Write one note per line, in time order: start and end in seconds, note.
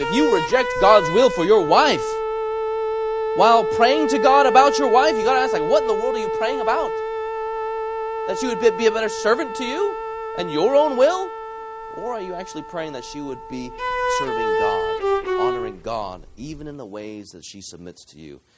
0.00 0.49 A#4
0.50 1.48 B4
1.50 13.78 A4
13.78 14.26 B4
14.26 15.00 A4
15.00 15.24 G4
15.25 15.74 F#4